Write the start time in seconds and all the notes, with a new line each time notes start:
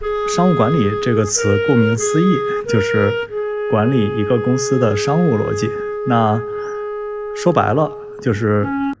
0.01 G#4
1.35 A#4
1.98 G#4
2.65 A#4
3.28 G#4
8.60 C#4